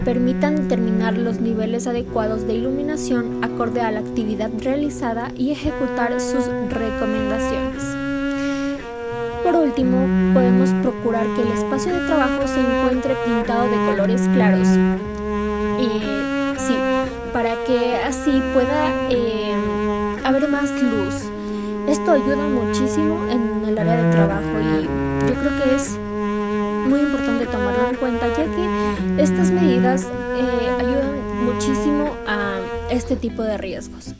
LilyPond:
\new Staff \with { instrumentName = "cello" } { \time 4/4 \tempo 4 = 58 fis2 b,2~ | b,4. b4 c'4 cis'8~ | cis'8 ais4 fis4 gis4 cis'8 | c'8 ais8 gis8 fis4 gis4 cis'8 |
c'8 ais4 c'4 gis4 cis'8~ | cis'8 gis2~ gis8 e8 dis8 | cis8 cis'8 gis4 cis'8 b8 ais8 gis8 | fis4 b4 gis4 ais4 | }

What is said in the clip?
permitan determinar los niveles adecuados de iluminación acorde a la actividad realizada y ejecutar sus recomendaciones. Por último, podemos procurar que el espacio de trabajo se encuentre pintado de colores claros. Eh, sí, para que así pueda eh, haber más luz. Esto ayuda muchísimo en el área de trabajo y yo creo que es muy importante tomarlo en cuenta ya que estas medidas eh, ayudan muchísimo a este tipo de riesgos.